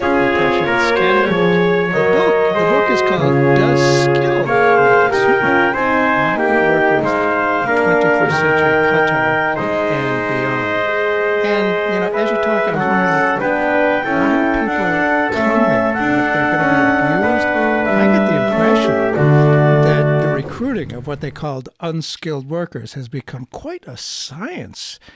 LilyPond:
<<
  \new Staff \with { instrumentName = "clarinet" } { \time 4/4 \tempo 4 = 94 cis''2. dis''4~ | dis''4 cis''2 f''4 | g''4 gis''4 g''4 f''4~ | f''4 g''2 dis''4~ |
dis''2. e''4 | fis''4 g''2 fis''4 | e''4 fis''2. | e''2 d''2 | }
  \new Staff \with { instrumentName = "trumpet" } { \time 4/4 gis'4 ais'8 c''8 cis''2 | c''4 gis'2 cis''8 c''8 | ais'4 c''4 g'4 c''4 | ais'2. c''4~ |
c''2. b'4 | a'4 b'4 a'2~ | a'2. b'4~ | b'4 a'8 g'8 fis'2 | }
  \new Staff \with { instrumentName = "horn" } { \time 4/4 f'4. fis'8 gis'4 ais'4 | gis'8 fis'8 f'2 gis'4 | g'8 f'8 dis'2. | d'4 dis'2.~ |
dis'4 gis'2. | cis'4 d'4 e'4 d'4 | cis'4 d'2.~ | d'4 cis'4 a2 | }
  \new Staff \with { instrumentName = "double bass" } { \time 4/4 cis'8 c'8 ais4 f4 fis4 | gis4 cis2 ais4 | dis'8 cis'8 c'4 ais4 gis4 | ais4 dis2 gis4~ |
gis1 | fis4 b4 cis'4 d'4 | a4 d'4 cis'4 b8 a8 | g4 a4 d2 | }
>>